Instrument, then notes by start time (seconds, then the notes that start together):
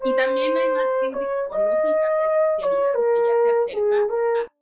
horn
0.00 C5
1.12 C#5
1.52 D#5
2.62 C#5
2.94 A#4
3.72 G#4
4.09 A#4